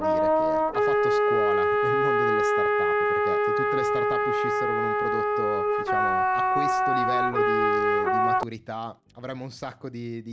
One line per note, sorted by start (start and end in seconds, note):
0.00 0.73 D#4
0.75 5.86 G#4
5.86 7.32 F#4
7.34 8.05 G#4
8.05 8.41 F#4